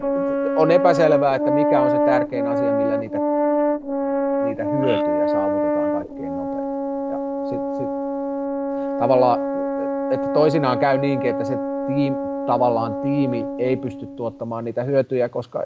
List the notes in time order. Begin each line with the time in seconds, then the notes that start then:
0.00 C#4
1.34 D4
2.29 C#4
3.05 D4
3.80 C#4
4.55 D4
6.08 C#4